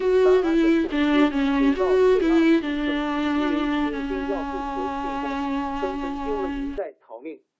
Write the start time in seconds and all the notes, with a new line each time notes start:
0.00 F#4
0.43 E4
0.91 D4
1.31 C#4
1.76 F#4
2.20 E4
2.61 D4
3.92 C#4